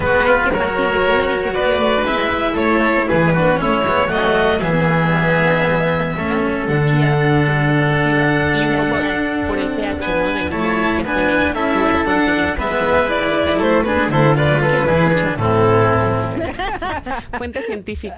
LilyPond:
<<
  \new Staff \with { instrumentName = "violin" } { \time 4/4 \tempo 4 = 117 b'4 cis''2 d''4 | e''4 cis''4 b'4 cis''4 | dis''4 e''2.~ | e''4 fis''2.~ |
fis''2.~ fis''8 gis''8~ | gis''8 a''4 gis''4 e''4 fis''8~ | fis''8 e''4 d''4 c''8 b'8 c''8 | d''8 b'4. a'2 | }
  \new Staff \with { instrumentName = "oboe" } { \time 4/4 fis'8 f'8 ais'2 b'4~ | b'4 a'4 gis'8 fis'8 e'4 | fis'4 gis'2. | a'1~ |
a'2.~ a'8 b'8~ | b'8 cis''4 b'4 a'4.~ | a'8 b'2 a'8 gis'8 a'8 | b'8 a'8 gis'4 e'2 | }
  \new Staff \with { instrumentName = "cello" } { \time 4/4 b4 fis'2. | e'2~ e'8 d'8 cis'8 b8 | a4 b2. | cis'4 d'2.~ |
d'1~ | d'8 e'4 d'4 e'4 d'8~ | d'8 b4 e'4. d'8 e'8 | f'4 e'8 d'8 c'2 | }
  \new Staff \with { instrumentName = "double bass" } { \time 4/4 gis4 fis2 b8 a8 | gis4 a4 e4 a8 gis8 | fis4 e2. | a4 d2.~ |
d4. d'4 c'4 b8~ | b8 a4 b4 cis'4 d'8~ | d'8 gis2 a4 d8~ | d4 e4 a,2 | }
>>